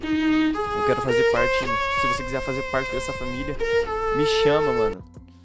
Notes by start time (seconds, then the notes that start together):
0.03 D#4
0.54 G#4
1.09 A#4
1.36 C5
1.66 C#5
2.17 C5
3.59 A#4
3.85 A4